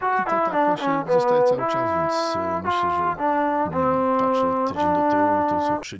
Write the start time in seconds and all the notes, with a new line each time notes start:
0.01 F#4
0.26 E4
0.51 D4
0.79 C#4
1.06 B3
1.58 E4
2.64 F4
3.18 D4
3.72 C4
4.74 D4